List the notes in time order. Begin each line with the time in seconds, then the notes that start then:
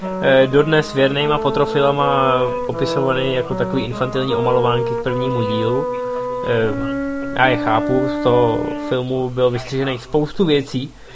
0.00 F#3
0.37 G#3
1.17 A3
1.97 B3
2.71 E3
3.49 F#3
3.91 G#3
4.27 A#3
5.05 B3
6.62 C#4
7.41 D4